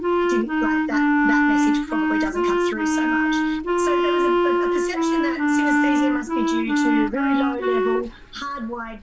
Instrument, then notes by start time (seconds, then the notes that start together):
clarinet
0.00 F4
0.45 D#4
0.88 D4
1.86 D#4
2.32 F4
2.74 D#4
3.64 F4
4.92 E4
5.35 D4
6.26 E4
6.65 D4
7.11 C#4
7.58 F#4